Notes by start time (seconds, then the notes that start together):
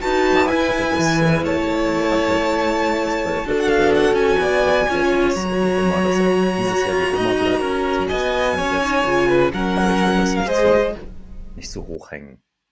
0.00 D#4 F#4 B4 A5
0.46 E4 G#5
0.98 E3
1.42 A3 C#5 A5
3.45 D4 F#4 A4
3.59 F#5
3.68 F5
3.95 F#5
4.13 C#4 G#5
4.38 B3 D5
4.89 C#4 F4 C#5
5.35 F#3 F#4 A#5
6.67 F#4
6.90 F4
7.14 D#4 D#5
7.59 C#4 A#4
8.07 B3 D#5 G#5
8.57 C#4 C#5
8.81 D#4
9.04 C#3 F4
9.28 B4
9.53 F#3 C#4 A#4 F#5
10.36 F5
10.45 G#3 G#4 C5 D#5